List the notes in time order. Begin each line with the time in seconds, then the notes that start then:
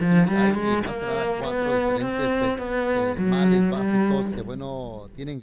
0.00 F3
0.27 G3
0.54 G#3
0.86 A#3
1.43 B3
2.01 C4
2.58 B3
3.17 F#3
3.74 G3